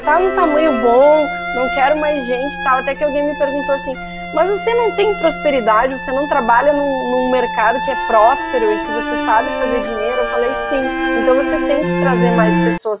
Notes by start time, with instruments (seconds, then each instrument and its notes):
0.00 cello C4, viola G4, violin C5 E5
0.98 cello F3, viola F4, violin F5
1.95 violin G#5
2.94 violin A5
3.94 violin F5
5.90 violin A5
7.88 cello F4
8.36 cello E4
8.85 cello D4, violin D5
9.35 cello C4
9.84 cello A#3, violin G5
10.83 cello C4, viola E4, violin C5
11.80 cello F3, viola F4, violin A5
12.32 viola E4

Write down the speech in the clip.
tá no tamanho bom, não quero mais gente tal. Até que alguém me perguntou assim: mas você não tem prosperidade, você não trabalha num, num, mercado que é próspero e que você sabe fazer dinheiro? Eu falei, sim. Então você tem que trazer mais pessoas